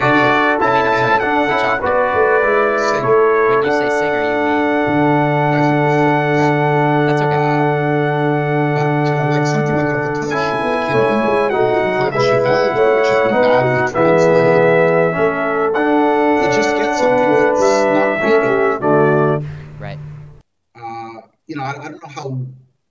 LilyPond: <<
  \new Staff \with { instrumentName = "trumpet" } { \time 4/4 \tempo 4 = 99 d''4 a''4 fis''4 d''4~ | d''4 cis''4 fis''2~ | fis''1~ | fis''1~ |
fis''4 gis''2 fis''4 | e''8 fis''2~ fis''8 e''4~ | e''2 fis''2~ | fis''4 e''2 d''4 | }
  \new Staff \with { instrumentName = "horn" } { \time 4/4 a'2. b'4~ | b'4 a'2.~ | a'1~ | a'1~ |
a'2 cis''4 fis'4 | b'4 cis''4 b'8 fis'8 gis'4~ | gis'4 a'2. | b'2 a'8 g'8 fis'4 | }
  \new Staff \with { instrumentName = "trombone" } { \time 4/4 fis'4 e'4 d'8 e'8 fis'4 | e'2 d'2~ | d'1~ | d'1~ |
d'4 e'2 dis'4 | e'2 dis'4 b4~ | b4 cis'4 d'2~ | d'2 cis'4 a4 | }
  \new Staff \with { instrumentName = "tuba" } { \time 4/4 d'4 cis'4 d'8 cis'8 b8 a8 | gis4 a4 d'2 | d1~ | d1 |
d'4 cis'8 b8 a8 gis8 a8 fis8 | gis4 a4 b4 e4~ | e4 a4 d'4 cis'4 | b8 a8 g4 a4 d4 | }
>>